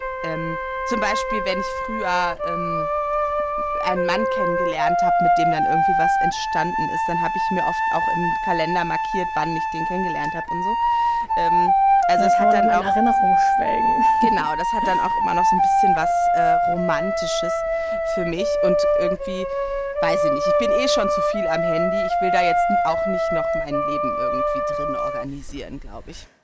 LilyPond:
\new Staff \with { instrumentName = "flute" } { \time 4/4 \tempo 4 = 76 c''2. d''4~ | d''4 c''4 f''4 g''4 | a''1~ | a''4~ a''16 ais''4 a''8 g''8 f''8.~ |
f''16 g''4 a''4 ais''4 a''8 g''16~ | g''16 f''4 e''2 d''8.~ | d''16 cis''4 d''4.~ d''16 e''4 | f''4 e''4 d''2 | }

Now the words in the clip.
ähm, zum Beispiel, wenn ich früher ähm, einen Mann kennengelernt habe, mit dem dann irgendwie was entstanden ist, dann habe ich mir oft auch im Kalender markiert, wann ich den kennengelernt habe und so. Ähm, also es hat dann auch Erinnerung schwelgen. Genau, das hat dann auch immer noch so ein bisschen was äh, romantisches für mich und irgendwie weiß ich nicht. Ich bin eh schon zu viel am Handy. Ich will da jetzt auch nicht noch mein Leben irgendwie drin organisieren, glaube ich.